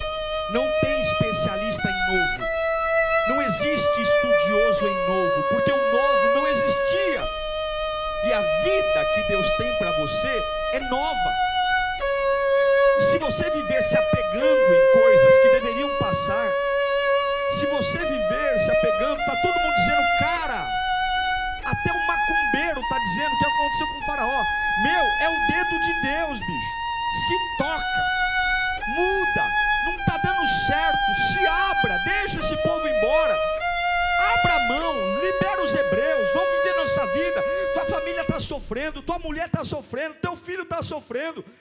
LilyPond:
\new Staff \with { instrumentName = "violin" } { \time 4/4 \tempo 4 = 50 dis''4. fis''8 e''4 d''4 | cis''2 dis''2~ | dis''4 fis''4 cis''4 dis''4 | c''4 cis''2 dis''4 |
f''4 fis''4 gis''4 ais''4 | gis''2 ais''4 fis''4 | gis''4 g''2 dis''4 | f''4 cis''2. | }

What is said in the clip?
Não tem especialista em novo. Não existe estudioso em novo, porque o novo não existia. E a vida que Deus tem para você é nova. E se você viver se apegando em coisas que deveriam passar, se você viver se apegando, está todo mundo dizendo, cara, até o macumbeiro está dizendo o que aconteceu com o faraó. Meu, é o dedo de Deus, bicho. Se toca. muda, não está dando certo, se abra, deixa esse povo embora. Abra a mão, libera os hebreus, vamos viver nossa vida. Tua família está sofrendo, tua mulher está sofrendo, teu filho está sofrendo.